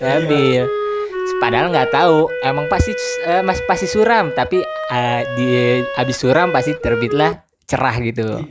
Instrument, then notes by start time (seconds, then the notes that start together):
clarinet
0.00 B4
0.26 A4
0.57 G#4
1.08 F#4
1.67 A#4
2.25 B4
4.51 D#5
5.06 C#5
6.22 B4
6.80 A#4
7.06 G#4